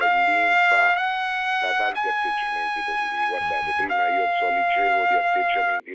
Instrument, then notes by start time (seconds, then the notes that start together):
trumpet
0.00 F5
0.95 F#5
1.94 G#5
3.89 F5